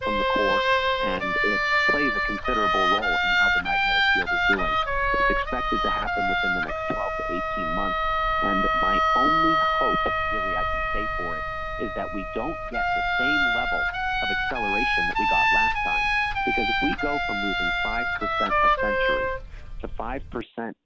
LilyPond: \new Staff \with { instrumentName = "oboe" } { \time 4/4 \tempo 4 = 99 c''2 d''2 | dis''4 f''4 g''4 f''8 dis''8 | cis''4 dis''4 f''4 dis''4~ | dis''1~ |
dis''1~ | dis''4 f''2 fis''4 | gis''4 a''4 gis''4 g''4 | f''2 e''8 d''8 c''4 | }